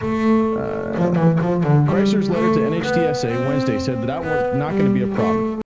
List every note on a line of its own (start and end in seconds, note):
0.01 0.95 A3
0.97 1.15 F3
1.15 1.38 E3
1.41 1.63 F3
1.63 1.86 D3
1.86 2.33 G3
2.34 2.81 A3
2.83 3.29 B3
3.29 4.23 C4
4.23 4.68 B3
4.68 5.15 G3
5.17 5.62 A3